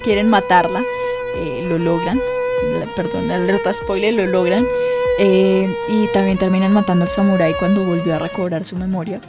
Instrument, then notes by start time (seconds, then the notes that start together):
violin
0.00 B4
1.77 A#4
2.13 B4
2.84 A#4
4.24 B4
5.63 A#4
6.34 C#5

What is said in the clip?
quieren matarla, eh, lo logran, perdón, alerta spoiler, lo logran. Eh, y también terminan matando al samurái cuando volvió a recobrar su memoria.